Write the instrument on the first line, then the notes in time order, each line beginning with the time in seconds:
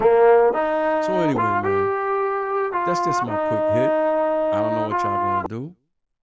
trombone
0.00 A#3
0.53 D#4
1.37 F4
1.63 G4
2.72 F4
3.27 D#4
4.90 F4